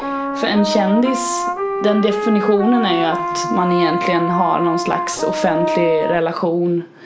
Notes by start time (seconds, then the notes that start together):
0.00 C#4
0.53 D#4
1.04 F4
1.56 G4
2.08 G#4
2.58 F#4
3.09 F4
5.18 D#4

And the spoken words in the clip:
för en kändis den definitionen är ju att man egentligen har någon slags offentlig relation